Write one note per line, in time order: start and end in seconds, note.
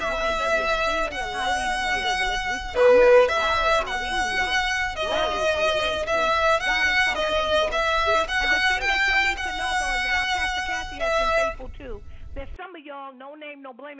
0.00 1.10 E5
1.11 2.75 F#5
2.75 3.28 B4
3.28 3.83 E5
3.86 4.95 F#5
4.95 6.06 D#5
6.06 6.60 E5
6.60 7.15 F#5
7.15 7.70 D#5
7.71 8.26 E5
8.28 8.80 F#5
8.80 9.35 G5
9.36 10.99 F#5
10.99 11.54 E5